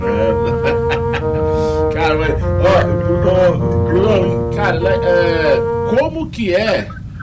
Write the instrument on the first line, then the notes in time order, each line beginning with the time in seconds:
bassoon
0.00 A#3
1.19 D#3
2.39 F3
3.57 A#2
4.79 A#3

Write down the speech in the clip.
É. Cara, mas, ó, Bru- ó, Bruno, cara, é, como que é,